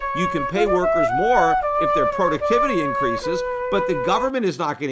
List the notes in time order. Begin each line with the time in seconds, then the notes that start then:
0.00 C#5
0.55 F4
0.65 D5
0.81 E5
1.08 F#5
1.62 D5
2.11 C#5
2.40 D5
2.66 C#5
3.21 B4